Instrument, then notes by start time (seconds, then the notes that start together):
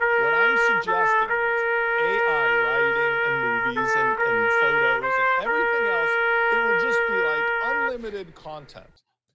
trumpet
0.00 A#4
0.86 A4
1.29 A#4
3.75 A4
4.18 A#4
5.02 C5
5.45 A#4